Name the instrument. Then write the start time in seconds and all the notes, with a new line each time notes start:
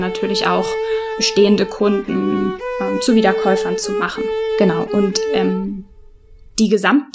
violin
0.00 A4
1.79 G4
2.08 F#4
2.59 B4
3.07 A4
3.82 G#4
4.15 A4
4.87 G#4
5.13 A4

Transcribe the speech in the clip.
natürlich auch bestehende Kunden ähm, zu Wiederkäufern zu machen. Genau. Und ähm, die gesamt,